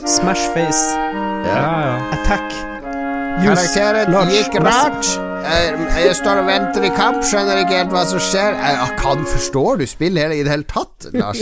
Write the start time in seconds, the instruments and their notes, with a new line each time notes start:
0.00 bassoon D4, clarinet F4, oboe A#4, flute F5
0.56 clarinet D#4, bassoon D#4, flute G5
1.11 bassoon G3, flute A#5
1.69 bassoon G#3, oboe C5, flute G#5
2.79 bassoon C#3, clarinet C#4, oboe G#4, flute F5
3.92 bassoon C#4
4.22 bassoon C4
4.47 bassoon A#3, oboe A#4
4.77 bassoon G#3
5.04 bassoon F#3, flute D#5
5.61 bassoon G#3, clarinet C4, oboe G#4
6.15 bassoon C#4, clarinet C#4, flute F5
6.45 bassoon C4
6.72 bassoon A#3, oboe A#4, flute F#5
7.29 bassoon G#3, oboe F4, flute F5
7.84 bassoon F#3, oboe A#4, flute D#5
8.39 bassoon G#3, clarinet C4, oboe G#4
8.98 bassoon C#3, clarinet F4, flute C#5